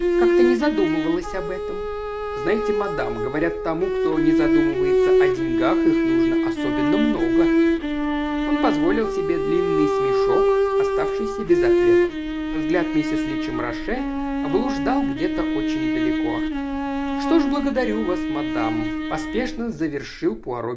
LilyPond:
\new Staff \with { instrumentName = "viola" } { \time 4/4 \tempo 4 = 98 f'4 dis'4 gis'2~ | gis'2~ gis'16 fis'8 e'4 fis'16~ | fis'8. e'2 d'4 e'16~ | e'8. d'2 g'4~ g'16~ |
g'2~ g'8. f'4 dis'16~ | dis'2~ dis'8. cis'4~ cis'16~ | cis'8. dis'2~ dis'16 cis'4~ | cis'4 dis'2. | }